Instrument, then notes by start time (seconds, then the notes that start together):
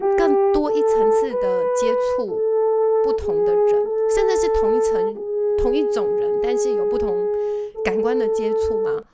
horn
0.00 G4
0.65 A4
1.29 B4
2.28 A4
3.22 G#4
3.85 A4
5.15 G#4
7.74 A4